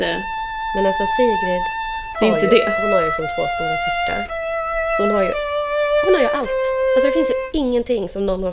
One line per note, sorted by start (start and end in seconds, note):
0.00 2.14 A5
2.14 3.20 E5
3.20 4.28 F5
4.29 5.33 E5
5.33 6.40 D5
6.44 7.51 C5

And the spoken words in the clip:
eh, Men alltså Sigrid har inte ju, det. hon har ju liksom två stora systrar. Så hon har ju, hon har ju allt. Alltså det finns ju ingenting som någon har